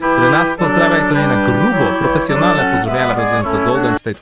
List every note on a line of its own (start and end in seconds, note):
0.00 0.56 E3
0.00 0.55 E4
0.00 0.57 G4
0.00 0.57 B4
0.57 1.15 F#3
0.57 1.72 D4
0.57 1.13 A4
0.57 1.13 D5
1.13 1.69 G3
1.13 2.27 G4
1.13 1.70 B4
1.69 1.98 F#3
1.69 2.29 E4
1.69 2.28 C#5
2.00 2.27 E3
2.27 2.84 F#3
2.27 2.55 D4
2.27 2.85 A4
2.27 2.56 D5
2.55 2.84 C#4
2.55 2.85 F#5
2.85 3.43 G#3
2.85 3.42 B3
2.85 3.16 B4
2.85 3.13 E5
3.14 3.43 G#4
3.14 3.40 D5
3.40 3.97 A3
3.40 3.71 C#4
3.40 3.72 E4
3.40 3.97 C#5
3.72 3.97 D4
3.72 3.97 F#4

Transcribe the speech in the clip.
który nas pozdrawia i to nie na grubo, profesjonalne pozdrowienia nawiązując do Golden State